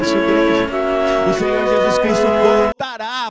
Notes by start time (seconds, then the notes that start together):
0.00 A3 C#4 E4 C#5
0.68 A#3 F#4 E5
1.37 B3 D#5
2.02 G#3 G#4 E5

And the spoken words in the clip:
a sua igreja. O Senhor Jesus Cristo voltará